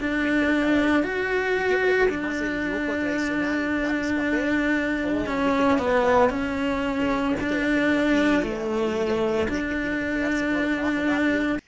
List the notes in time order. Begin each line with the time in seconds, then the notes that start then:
0.00 D4
1.03 F#4
2.09 D4
5.26 C#4
5.78 B3
6.29 C#4
7.40 D4
8.42 A3
9.48 D4